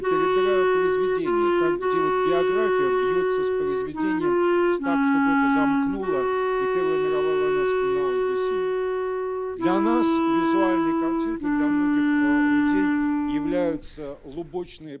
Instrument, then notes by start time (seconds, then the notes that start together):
clarinet
0.00 F#4
1.22 F4
1.78 F#4
3.93 D#4
4.19 F4
4.78 C#4
5.99 F#4
9.58 E4
11.39 D4